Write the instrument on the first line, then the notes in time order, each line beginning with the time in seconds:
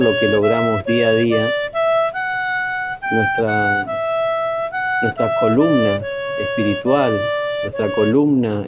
clarinet
0.00 C#5
0.41 E5
0.85 C#5
1.29 D5
1.73 E5
2.12 F#5
3.01 G5
3.45 F#5
3.86 E5
4.71 F#5
5.16 E5
5.57 D5
6.00 C#5
6.84 D5
7.72 C#5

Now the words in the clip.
lo que logramos día a día, nuestra, nuestra columna espiritual, nuestra columna